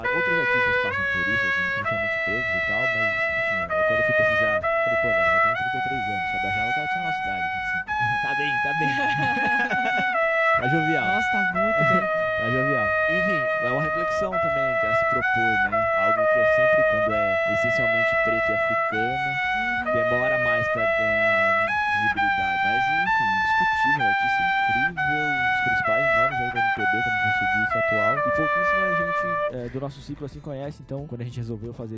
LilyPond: \new Staff \with { instrumentName = "trumpet" } { \time 4/4 \tempo 4 = 65 b'4 cis''4 e''2 | dis''4 e''4 fis''2~ | fis''8 gis''2 fis''8 e''8 fis''8~ | fis''8 e''8 dis''2~ dis''8 e''8~ |
e''8 fis''8 e''8 dis''4 e''4.~ | e''8 fis''4 dis''4 e''4 gis''8 | g''4 a''4 g''4 fis''4 | e''8 fis''16 g''16 fis''4 e''8 d''4. | }